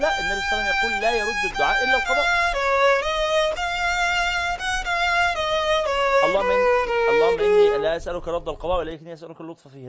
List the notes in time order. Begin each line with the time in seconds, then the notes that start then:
0.00 G5
1.00 G#5
1.54 G5
2.05 F5
2.53 C#5
3.02 D#5
3.56 F5
4.59 F#5
4.84 F5
5.35 D#5
5.85 C#5
6.40 B4
6.86 A#4
7.38 G#4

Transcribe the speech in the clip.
لا النبي صلى الله عليه وسلم يقول لا يرد الدعاء إلا القضاء. اللهم إني اللهم إني لا أسألك رد القضاء ولكني أسألك اللطف فيه.